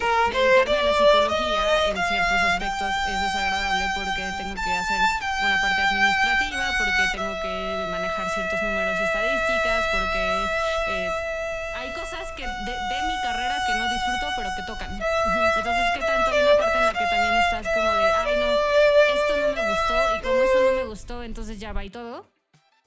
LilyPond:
\new Staff \with { instrumentName = "violin" } { \time 4/4 \tempo 4 = 92 ais'8 c''8 d''4 dis''4 f''4 | g''2. a''4 | g''2 fis''4 e''4~ | e''1~ |
e''2. fis''4~ | fis''2. e''4 | f''8 e''8 d''8 e''8 f''4 e''4 | d''2 e''4 c''4 | }